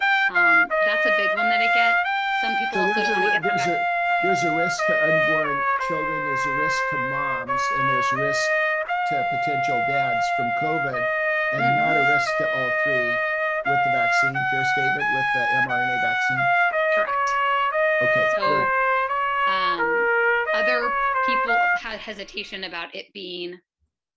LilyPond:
\new Staff \with { instrumentName = "trumpet" } { \time 4/4 \tempo 4 = 88 g''8 f''8 dis''4 f''4 g''4 | gis''4 f''2 dis''4 | cis''8 c''2~ c''8 cis''4 | dis''4 f''2. |
dis''4 f''4 dis''2 | f''4 fis''4 gis''4 fis''4 | f''8 dis''8 cis''4 dis''4 c''4 | cis''4 ais'4 dis''8 cis''8 c''8 f''8 | }